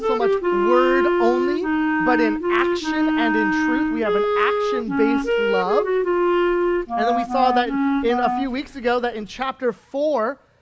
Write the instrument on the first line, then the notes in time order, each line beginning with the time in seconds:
clarinet
0.00 A4
0.19 G4
0.40 F4
1.60 D#4
2.39 F4
2.80 D#4
4.01 G#4
4.86 C#4
5.23 A#4
5.65 G#4
5.83 F#4
6.03 F4
6.86 A#3
7.26 B3
7.65 C#4
8.04 B3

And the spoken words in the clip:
so much word only, but in action and in truth. We have an action based love. And then we saw that in a few weeks ago that in chapter 4,